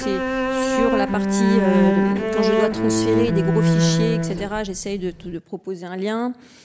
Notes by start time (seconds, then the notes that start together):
0.00 C4
1.07 G3
2.17 A3
2.72 A2
3.27 E3